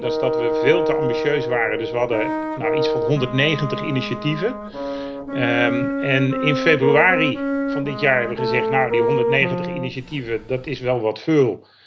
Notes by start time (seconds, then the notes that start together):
0.00 D#3
2.09 D#4
2.60 D#3
3.15 G#3
4.71 C#3
5.26 C#4
6.29 C4
6.79 A#3
7.06 C4
7.32 C#4
7.83 G#3
8.35 A3
8.88 A#3
9.38 F3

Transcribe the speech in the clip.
Dat is dat we veel te ambitieus waren. Dus we hadden nou, iets van 190 initiatieven. Um, en in februari van dit jaar hebben we gezegd, nou die 190 initiatieven, dat is wel wat veel.